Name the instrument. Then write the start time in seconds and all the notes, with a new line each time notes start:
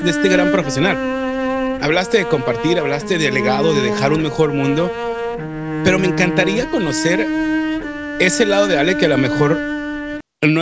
cello
0.00 D4
0.63 C4
1.80 A#3
3.00 G#3
4.20 A#3
5.38 D#3
6.61 D#4
7.82 D4